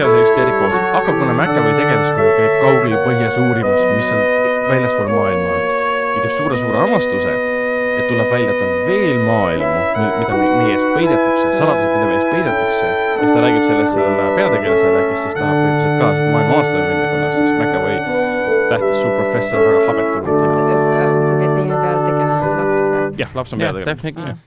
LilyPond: <<
  \new Staff \with { instrumentName = "trumpet" } { \time 4/4 \tempo 4 = 83 cis''2 fis''4 e''4 | fis''4 dis''2 cis''4~ | cis''4 dis''2.~ | dis''4~ dis''16 e''8 fis''4. gis''8.~ |
gis''4~ gis''16 g''4 fis''4 e''8.~ | e''4~ e''16 fis''2~ fis''8.~ | fis''2 e''2 | d''2 a'4 b'4 | }
  \new Staff \with { instrumentName = "horn" } { \time 4/4 a'2 d''4 cis''4~ | cis''4 b'2 cis''4~ | cis''4 b'2.~ | b'4.~ b'16 ais'8 b'4.~ b'16~ |
b'4~ b'16 a'2 b'8.~ | b'16 a'2.~ a'8.~ | a'4 b'2 a'8 e'8 | fis'2. g'4 | }
  \new Staff \with { instrumentName = "trombone" } { \time 4/4 e'4 fis'8 g'8 a'2 | fis'1~ | fis'1~ | fis'4~ fis'16 e'4 fis'4 e'8.~ |
e'2~ e'16 d'4.~ d'16~ | d'16 cis'4 d'2~ d'8.~ | d'2. cis'4 | a2 d'2 | }
  \new Staff \with { instrumentName = "tuba" } { \time 4/4 a8 g8 fis8 e8 d4 a4 | ais4 b2 ais4~ | ais4 b2.~ | b4~ b16 cis'4 dis'4 e'8.~ |
e'4~ e'16 cis'4 d'4 g8.~ | g16 a4 d2~ d8. | d'8 cis'8 b8 a8 g4 a4 | d2. g4 | }
>>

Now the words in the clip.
teadused eksisteerib koos, aga kuna McAvoy tegelaskuju käib kaugel põhjas uurimas mm, -hmm. mis seal väljaspool maailma on mm -hmm. ja teeb suure-suure avastuse, et tuleb välja, et on veel maailmu, mil-, mida me, meie eest peidetakse, saladused mm, -hmm. mida meie eest peidetakse, ja siis ta räägib sellest sellele peategelasele, kes siis tahab põhimõtteliselt ka seda maailma avastama minna, kuna siis McAvoy tähtis suur professor, väga habetunud ja see teine peategelane on laps või? jah, laps on Jah, peategelane.